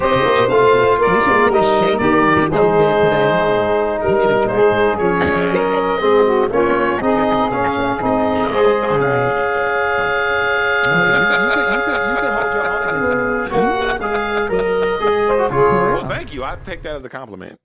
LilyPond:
<<
  \new Staff \with { instrumentName = "oboe" } { \time 4/4 \tempo 4 = 120 dis''4 f''4 d''4 dis''4 | d''4 c''2. | ais'4 c''4 cis''4 dis''4~ | dis''4 cis''4 dis''4 f''4 |
dis''2 f''2~ | f''1~ | f''2. fis''4 | f''4 dis''2 cis''4 | }
  \new Staff \with { instrumentName = "saxophone" } { \time 4/4 c''2 ais'2~ | ais'4 gis'2. | ais'4 gis'2 ais'4 | gis'8 fis'8 f'4 gis'2~ |
gis'4 c''4 cis''2~ | cis''1~ | cis''1~ | cis''2~ cis''8 c''8 gis'4 | }
  \new Staff \with { instrumentName = "trombone" } { \time 4/4 g'4 f'2 dis'4 | g'4 dis'2.~ | dis'2 cis'2 | c'4 cis'4 dis'4 cis'4 |
dis'4 gis'2.~ | gis'1~ | gis'2. fis'4 | gis'4 ais'4 gis'8. fis'16 f'4 | }
  \new Staff \with { instrumentName = "tuba" } { \time 4/4 c'8 ais8 a4 ais8 gis8 g4 | dis4 gis2. | g4 gis4 f4 fis4 | gis4 ais4 c'4 cis'4 |
c'4 gis4 cis'2~ | cis'1~ | cis'2 b4 ais4 | gis4 fis4 gis4 cis4 | }
>>